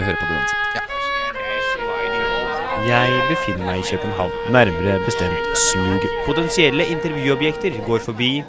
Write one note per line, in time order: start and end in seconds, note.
0.00 0.88 G#4
0.88 1.33 C#5
1.34 1.78 C5
1.78 2.67 A#4
2.68 3.58 C5
3.59 8.06 A#4